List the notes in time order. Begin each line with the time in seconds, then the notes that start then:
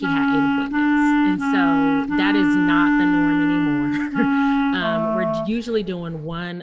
0.00 C#4
0.70 D4
1.38 C#4
2.07 D4
4.11 C#4
4.79 A3